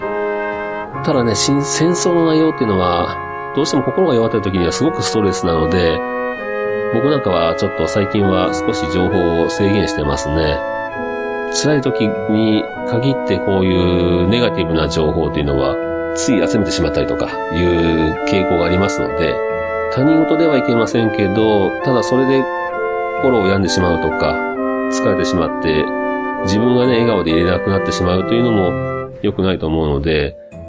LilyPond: <<
  \new Staff \with { instrumentName = "trumpet" } { \time 4/4 \tempo 4 = 66 c''4 cis''2.~ | cis''2 dis''2 | e''4 fis''4 gis''4 a''4 | gis''4 fis''2 gis''4~ |
gis''2. a''4 | f''4 e''4 f''4 g''4 | a''4 f''4 g''8 f''8 dis''4 | d''4. c''8 d''4 e''4 | }
  \new Staff \with { instrumentName = "horn" } { \time 4/4 gis'1~ | gis'4 ais'4 b'4 c''4 | cis''4 b'2 cis''4 | gis'4 cis''4 b'2~ |
b'4 e''2. | d''4 cis''4 d''4 c''4~ | c''2 g'2 | fis'4 g'8 a'8 b'4 c''4 | }
  \new Staff \with { instrumentName = "trombone" } { \time 4/4 dis'4 f'2.~ | f'4 fis'2 gis'4~ | gis'4 fis'4 e'2~ | e'2 dis'4 e'4~ |
e'4 b'2 a'4~ | a'2. g'4 | f'2 d'4 c'4 | d'2 g'2 | }
  \new Staff \with { instrumentName = "tuba" } { \time 4/4 gis4 cis2. | cis'4 fis4 b4 gis4 | cis'4 dis'4 e'8 dis'8 cis'4 | b4 a4 b4 e4~ |
e4 e'4 d'4 cis'4 | d'4 a4 d'4 e'4 | f'4 a4 b4 c'4~ | c'4 b4 g8 f8 e8 c8 | }
>>